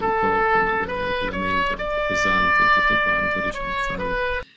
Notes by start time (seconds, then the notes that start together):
0.00 A4
0.87 B4
1.32 C#5
1.78 D5
3.54 C#5
3.98 B4